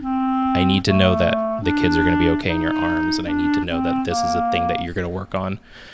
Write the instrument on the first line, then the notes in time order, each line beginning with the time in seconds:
clarinet
0.00 C4
0.84 A3
1.61 D4
2.45 D#4
3.24 D4
3.67 C4
4.06 A#3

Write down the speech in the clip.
I need to know that the kids are going to be okay in your arms, and I need to know that this is a thing that you're going to work on."